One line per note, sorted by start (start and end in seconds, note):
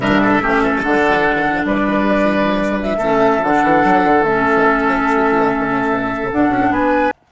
0.00 0.41 G3
0.00 0.41 D4
0.00 0.21 A#4
0.00 0.81 E5
0.22 0.42 A4
0.41 0.82 A3
0.41 0.82 C#4
0.41 0.62 G4
0.62 1.66 A4
0.82 1.64 D3
0.82 2.99 D4
0.82 1.65 F#5
1.64 2.98 G3
1.64 2.97 B4
1.64 2.80 D5
2.81 3.43 E5
2.97 3.39 A3
2.97 3.43 C#4
2.97 6.70 A4
3.42 3.63 D3
3.42 4.26 D4
3.42 4.23 F#5
3.63 3.83 E3
3.84 4.04 F#3
4.04 4.23 D3
4.23 6.30 A3
4.23 6.32 C#4
4.23 6.30 E5
6.31 7.11 D4
6.31 6.49 D4
6.31 6.72 F#5
6.49 6.70 C#4
6.70 7.11 B3
6.70 7.11 B4
6.70 7.11 G#5